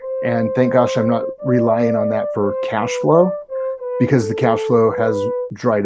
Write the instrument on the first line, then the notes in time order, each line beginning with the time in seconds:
horn
0.00 C5
1.38 D5
2.41 C5
2.78 B4
3.10 D5
3.48 C5
3.78 B4
4.16 A4
4.82 B4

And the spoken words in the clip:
And thank gosh, I'm not relying on that for cash flow, because the cash flow has dried